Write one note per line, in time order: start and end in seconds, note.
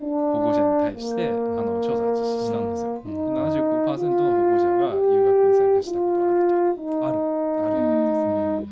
0.00 0.93 D4
0.93 3.04 A#3
3.05 3.96 D#4
3.96 4.89 F4
4.89 5.83 G4
5.86 6.76 F4
6.76 8.64 D#4